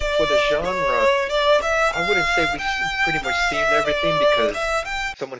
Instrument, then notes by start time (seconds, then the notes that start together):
violin
0.00 D5
0.64 C#5
1.29 D5
1.62 E5
1.92 F5
2.58 G5
3.23 F5
3.53 E5
3.84 D5
4.54 E5
4.84 G5